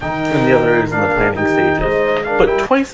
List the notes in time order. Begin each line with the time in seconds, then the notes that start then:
0.00 D#3 D#4 A#4 G5
0.90 A#3 D4 F5
1.14 G#4
1.35 D#3 D#4 G4 G5
1.79 G#3 C5 D#5
2.24 D4 A#4 F5
2.45 G3 E4 G5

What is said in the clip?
and the other is in the planning stages. But twice